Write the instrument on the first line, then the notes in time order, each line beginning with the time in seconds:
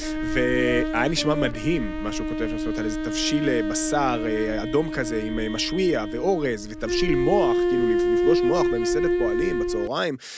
viola
0.00 D#4
1.14 D4
1.54 D#4
6.84 F4